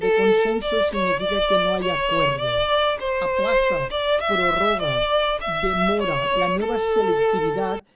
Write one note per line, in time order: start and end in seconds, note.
0.00 0.60 A4
0.61 0.91 D5
0.93 1.19 C#5
1.19 1.79 D5
1.81 2.38 C#5
2.38 2.98 D5
2.99 3.89 C5
3.90 4.20 D5
4.20 4.79 E5
4.79 5.39 D5
5.40 5.99 E5
5.99 6.59 C#5
6.60 7.79 A4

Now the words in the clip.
de consenso significa que no hay acuerdo. Aplaza, prorroga, demora. La nueva selectividad